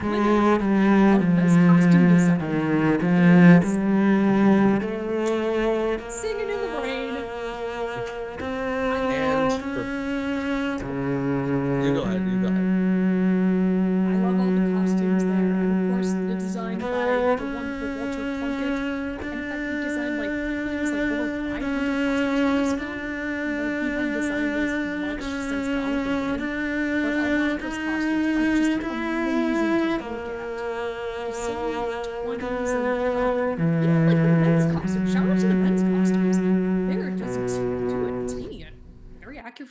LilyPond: \new Staff \with { instrumentName = "cello" } { \time 4/4 \tempo 4 = 50 gis8 g8 f4 dis8 f8 g4 | a4 ais2 c'4 | cis'4 cis4 fis2~ | fis2 b8 cis'4. |
d'2 cis'4 d'4~ | d'4 cis'4 d'4 dis'4 | e'4 ais2 b4 | e4 fis2 b,4 | }